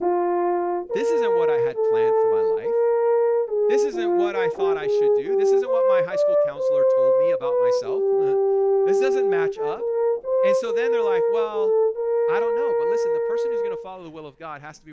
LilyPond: \new Staff \with { instrumentName = "horn" } { \time 4/4 \tempo 4 = 138 f'2 ais'2 | a'2 ais'2 | gis'4 f'4 ais'8 g'8 gis'4 | g'4 c''4 d''4 c''4~ |
c''4 b'4 g'2~ | g'2 a'8 ais'4 c''8~ | c''8 ais'2 a'4 ais'8~ | ais'1 | }